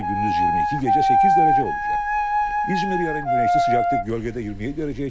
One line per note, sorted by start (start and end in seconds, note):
0.00 0.81 G#5
0.85 1.62 G5
1.62 3.24 G#5
3.24 4.05 F5